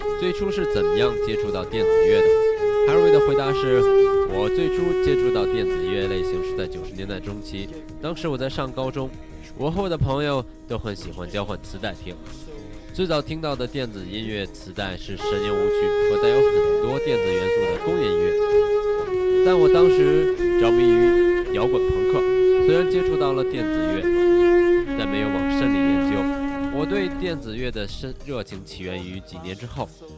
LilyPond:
\new Staff \with { instrumentName = "viola" } { \time 4/4 \tempo 4 = 70 gis'2 a'4 gis'4 | g'4 fis'2. | dis'1~ | dis'1~ |
dis'4.~ dis'16 gis'2 ais'16~ | ais'8. gis'4. fis'4. f'16~ | f'4 fis'2~ fis'8 dis'8 | f'4 cis'2. | }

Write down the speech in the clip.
最初是怎样接触到电子乐的？Harry 的回答是：我最初接触到电子乐类型是在九十年代中期，当时我在上高中，我和我的朋友都很喜欢交换磁带听。最早听到的电子音乐磁带是神游舞曲和带有很多电子元素的工业音乐，但我当时着迷于摇滚朋克，虽然接触到了电子乐，但没有往深里研究。我对电子乐的深热情起源于几年之后，